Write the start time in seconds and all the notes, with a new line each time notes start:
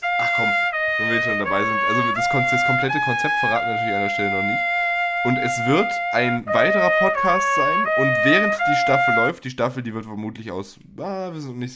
0.02 F5
0.72 D#5
1.44 C#5
2.15 F5
2.87 G#5
3.55 F5
6.46 D#5
7.14 C#5
7.85 D#5
8.58 F5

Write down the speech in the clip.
ach komm, wenn wir jetzt schon dabei sind. Also das, das komplette Konzept verraten wir natürlich an der Stelle noch nicht. Und es wird ein weiterer Podcast sein. Und während die Staffel läuft, die Staffel, die wird vermutlich aus, ah, wir sind nicht